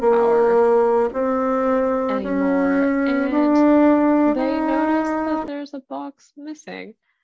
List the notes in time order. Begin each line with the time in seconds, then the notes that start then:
0.00 A#3
1.13 C4
2.22 C#4
3.30 D4
4.36 D#4